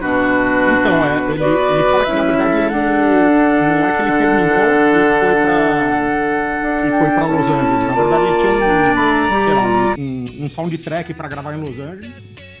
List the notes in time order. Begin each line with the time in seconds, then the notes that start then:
0.00 B2 D4 F#4 B4
1.36 B3 F#4 B4 D5
2.03 C#4 E4 E5
2.38 A4
2.69 D4 F#5
4.06 D3
6.61 D4
6.90 G5
7.25 C#4 E4 A5
7.94 A#3 F4 D5
8.60 D4 G5
8.95 A3 B5
9.10 A#5
9.28 G3 G4
9.61 F4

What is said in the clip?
Então, é, ele, ele fala que na verdade ele não é que ele terminou e foi pra e foi para Los Angeles. Na verdade, ele tinha um, sei lá, um, um, um soundtrack pra gravar em Los Angeles.